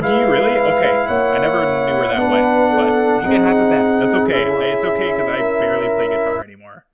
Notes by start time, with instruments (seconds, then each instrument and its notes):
0.00 tuba G#3, trombone E4, horn B4, trumpet F5
1.07 tuba A#3, horn C#5, trumpet F#5
2.15 tuba B3, trombone D4, horn B4
2.70 horn A4
3.24 tuba C4, trombone D#4, horn G#4
4.30 tuba C#4, trombone E4, trumpet E5
5.36 horn A#4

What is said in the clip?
Oh, do you really? Okay. I never knew where that went, but You can have it back. that's okay. I, it's okay because I barely play guitar anymore.